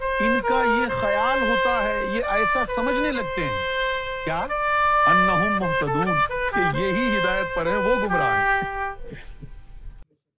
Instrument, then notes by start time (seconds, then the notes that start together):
oboe
0.00 C5
0.43 A#4
0.88 C5
2.22 D5
2.67 B4
3.14 C5
4.48 D5
5.61 C5
5.86 A4
6.06 D5
6.29 B4
6.51 G4
6.73 C5
7.64 B4
8.08 G4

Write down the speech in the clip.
ان کا یہ خیال ہوتا ہے، یہ ایسا سمجھنے لگتے ہیں۔ کیا؟ ان محتدون کہ یہی ہدایت پر ہیں، وہ گمراہ ہیں۔